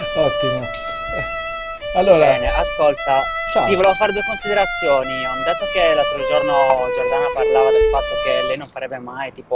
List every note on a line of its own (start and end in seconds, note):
0.00 0.59 D5
0.61 1.79 E5
1.80 2.97 D5
2.97 3.81 E5
3.81 4.40 G5
4.41 5.00 F5
5.03 5.60 E5
5.60 6.17 D5
6.17 6.76 C5
6.77 7.36 B4
7.37 7.96 A4
7.96 8.55 D5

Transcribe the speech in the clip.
Ottimo. Allora, Bene, ascolta. ciao. Sì, volevo fare due considerazioni. Ho detto che l'altro giorno Giordana parlava del fatto che lei non farebbe mai tipo